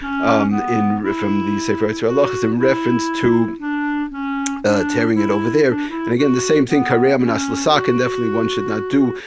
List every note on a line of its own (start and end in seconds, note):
0.01 0.50 C#4
0.50 1.01 B3
1.01 2.04 E4
2.05 2.56 F#4
2.56 3.58 E4
3.58 4.10 D4
4.10 4.61 C#4
4.63 5.13 D4
5.13 5.64 E4
5.67 5.88 D4
5.88 6.14 E4
6.16 6.65 F#4
6.65 7.17 B3
7.21 7.69 C#4
7.69 9.20 F#4